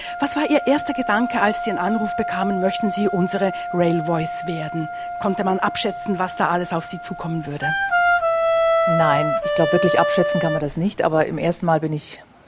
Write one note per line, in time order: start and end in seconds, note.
0.00 7.58 F5
7.60 7.90 G5
7.90 8.20 F5
8.20 9.41 E5
9.41 10.62 D5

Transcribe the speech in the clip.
Was war Ihr erster Gedanke, als Sie einen Anruf bekamen, möchten Sie unsere Rail Voice werden? Konnte man abschätzen, was da alles auf Sie zukommen würde? Nein, ich glaube, wirklich abschätzen kann man das nicht. Aber im ersten Mal bin ich